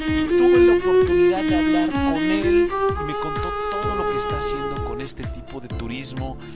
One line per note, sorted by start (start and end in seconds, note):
0.00 0.27 D#4
0.29 0.80 F4
0.80 1.07 F#4
1.08 1.35 F4
1.36 1.89 D#4
1.90 2.15 C#4
2.15 2.42 D#4
2.42 2.69 F4
2.69 2.95 G4
2.95 5.07 G#4